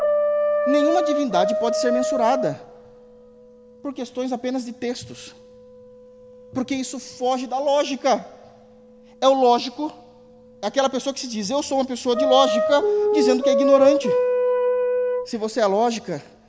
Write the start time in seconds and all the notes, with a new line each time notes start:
0.00 D5
1.30 D#5
2.57 B4
12.13 D#5
12.79 G#4
13.40 C#5
14.03 B4